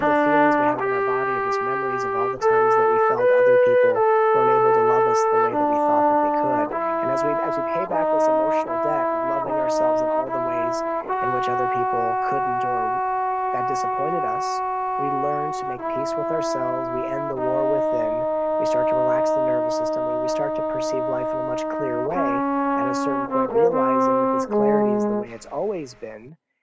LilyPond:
\new Staff \with { instrumentName = "trombone" } { \time 4/4 \tempo 4 = 76 d'4 g'2 a'4 | b'4 a'2 d'4~ | d'8 e'4. dis'4 e'4 | dis'4 e'4 fis'2~ |
fis'1 | e'2 dis'2~ | dis'1 | cis'4. c'16 ais16 c'4 gis4 | }